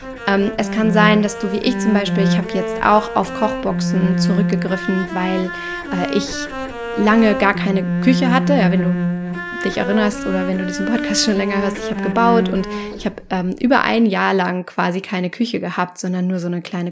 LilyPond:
\new Staff \with { instrumentName = "cello" } { \time 4/4 \tempo 4 = 148 c'8 ais8 a8 g8 f4 ais4 | g4 f4 a4 ais4 | c'4 f2~ f8 f'8~ | f'8 e'4 f'4 cis'4 d'8 |
c'8 ais4 c'4 f4.~ | f2. f'4 | b4 cis'4 d'2 | gis4 a8 g8 fis4 gis4 | }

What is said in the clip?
Ähm, es kann sein, dass du wie ich zum Beispiel, ich habe jetzt auch auf Kochboxen zurückgegriffen, weil äh, ich lange gar keine Küche hatte. Ja, wenn du dich erinnerst oder wenn du diesen Podcast schon länger hörst, ich habe gebaut und ich habe ähm, über ein Jahr lang quasi keine Küche gehabt, sondern nur so eine kleine